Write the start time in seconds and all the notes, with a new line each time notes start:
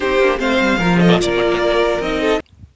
0.00 C4 D#4 G4 C5
0.18 A#3 D4
0.37 A3 C4 C5 F5
0.59 G3
0.78 F3 F4 A#4
0.99 A4 D#5
1.18 A#3 D5
1.25 A#4
1.99 C4 D#4 D#5
2.20 A4